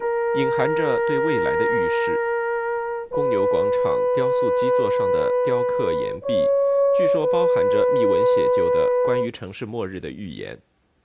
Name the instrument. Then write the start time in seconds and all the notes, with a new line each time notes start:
horn
0.00 A#4
3.11 B4
6.22 C#5
7.21 B4